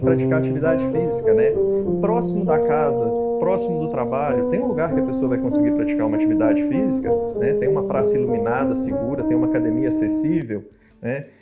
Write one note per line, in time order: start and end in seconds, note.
0.01 0.62 C3
0.63 0.93 C4
0.93 1.22 A#3
1.22 1.53 A3
1.54 1.85 G3
1.86 2.45 F3
2.45 4.26 A#3
4.26 4.88 B3
4.90 5.50 C4
5.50 6.11 D4
6.12 6.41 D#4
6.41 6.72 D4
6.72 7.03 C4
7.05 7.33 A#3
7.33 7.63 G#3
7.63 7.93 G3
7.96 8.26 G#3
8.27 8.58 A#3
8.58 8.89 C4
8.89 9.18 C#4
9.18 10.40 D#4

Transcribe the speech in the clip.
praticar atividade física, né? Próximo da casa, próximo do trabalho, tem um lugar que a pessoa vai conseguir praticar uma atividade física, né? tem uma praça iluminada, segura, tem uma academia acessível, né?